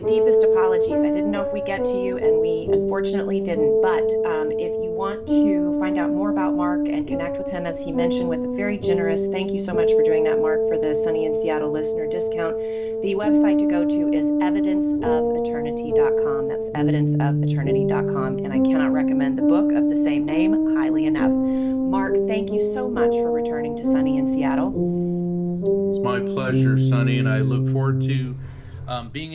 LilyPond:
\new Staff \with { instrumentName = "tuba" } { \time 4/4 \tempo 4 = 68 a4 d'8 cis'8 b8 a8 g4 | a2 d'2 | cis'4 b4 g4 a4~ | a2. d'4~ |
d'4 ais4 a4 d4 | g4 c'4 d'4 dis'4 | c'4 g8 gis8 ais4 c'4 | f4 g4 c2 | }